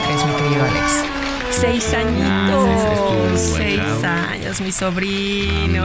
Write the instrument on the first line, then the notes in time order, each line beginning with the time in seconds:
cello
0.00 D3
0.71 D4
1.08 C#4
1.40 B3
1.79 A3
2.13 G3
2.85 A3
3.56 D3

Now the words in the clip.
crees mi querido Alex? Seis añitos, Ah, seis, estuvo seis años, mi sobrino,